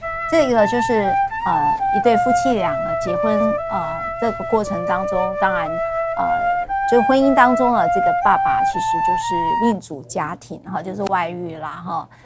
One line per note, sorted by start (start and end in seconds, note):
0.01 0.52 E5
0.54 1.03 A5
1.03 1.28 G5
1.30 1.40 A5
1.40 1.52 A#5
1.52 1.78 A5
1.79 2.03 G5
2.03 2.54 F5
2.55 3.06 E5
3.06 3.57 D5
3.57 4.60 E5
4.62 5.64 D5
5.64 6.14 E5
6.14 6.65 F5
6.67 7.19 G5
7.19 7.71 E5
7.71 8.21 F5
8.21 8.72 G5
8.73 9.21 A5
9.21 9.72 A#5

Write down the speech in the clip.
这个就是呃一对夫妻两个结婚呃这个过程当中，当然呃就婚姻当中的这个爸爸其实就是另组家庭哈，就是外遇啦哈。